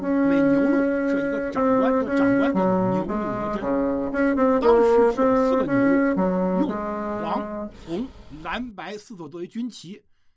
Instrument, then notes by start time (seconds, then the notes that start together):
bassoon
0.00 C#4
1.54 C4
2.06 C#4
2.53 F#3
3.08 G#3
3.60 C#3
4.12 C#4
4.35 C4
4.61 A#3
5.16 C4
5.65 C#4
6.15 F#3
6.67 G#3